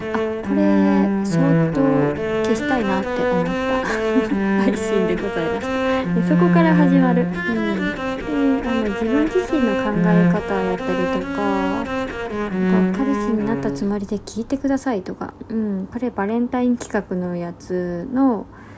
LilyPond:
\new Staff \with { instrumentName = "cello" } { \time 4/4 \tempo 4 = 139 a4 g2 e4 | d4 a4 d'8 c'8 b4 | c'4 a4 g4 a4 | ais4 c'4 f2~ |
f4 f'8 e'8 d'8 c'8 ais4 | c'8 ais8 a8 ais8 c'4 f4 | ais4 c'4 cis'4. c'8 | ais8 gis8 fis4 gis4 cis4 | }